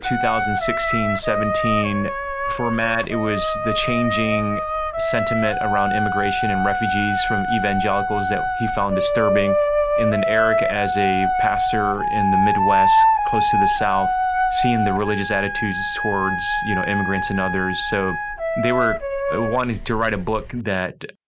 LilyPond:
\new Staff \with { instrumentName = "flute" } { \time 4/4 \tempo 4 = 98 fis''4 e''4 dis''4 cis''4~ | cis''4 dis''2. | e''4 fis''2.~ | fis''2~ fis''8 d''4.~ |
d''8 e''4 fis''2 gis''8~ | gis''8 a''4 gis''4 fis''4.~ | fis''8 gis''2.~ gis''8~ | gis''2 e''4 cis''4 | }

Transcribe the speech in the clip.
2016, 17. For Matt, it was the changing sentiment around immigration and refugees from evangelicals that he found disturbing. And then Eric, as a pastor in the Midwest, close to the South, seeing the religious attitudes towards you know immigrants and others. So they were uh, wanting to write a book that